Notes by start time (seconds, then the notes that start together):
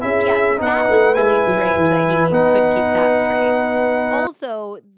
0.00 C#4 E4 G#4 E5
0.57 B3 D#4 B4 F#5
0.89 A3
1.14 G#3 E4 G#5
1.46 F#3
1.75 E3
2.30 B3 D#4 F#5